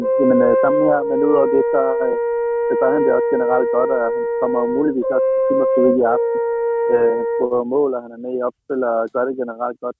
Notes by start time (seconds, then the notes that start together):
0.00 C5
0.98 A#4
5.00 C5
6.00 A#4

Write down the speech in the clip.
jamen øh, sammen her, men udover det, så, øh, så gør han det også generelt godt, og han kommer jo muligvis også på Team of the Week i aften. Øh, han scorer mål, og han er med i opspil, og gør det generelt godt